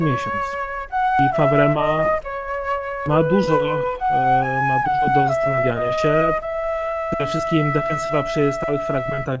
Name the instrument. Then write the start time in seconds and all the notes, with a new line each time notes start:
flute
0.00 C#5
0.89 F#5
1.32 E5
1.76 D#5
2.23 C#5
3.09 B4
3.97 F#5
4.42 G#5
4.85 F#5
5.28 E5
5.74 D#5
6.41 E5